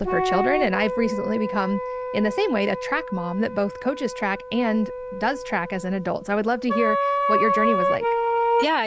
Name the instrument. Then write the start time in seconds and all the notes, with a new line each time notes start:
saxophone
0.04 F#4
0.67 B4
6.67 C#5
7.98 A#4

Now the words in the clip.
of her children. And I've recently become, in the same way, a track mom that both coaches track and does track as an adult. So I would love to hear what your journey was like. Yeah,